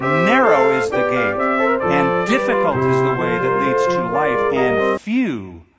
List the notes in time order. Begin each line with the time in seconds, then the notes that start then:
0.00 C4 G4 C5 E5
0.41 A3 A4 F5
0.90 B3 G4 D5 G5
1.14 F5
1.35 C4 E5
1.58 A4 C5
1.67 A#4
1.79 F3 A4 D5
2.26 G3 G4 B4
2.51 F4
2.71 C3 E4 G4 C5
3.16 F3 F4 A4
3.39 G3 A#4
3.62 A3 C5
3.85 F3
4.08 A#3 A#4 D5
4.32 G#3
4.54 G3 A#3 D#5
4.77 C4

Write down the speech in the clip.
narrow is the gate and difficult is the way that leads to life, and few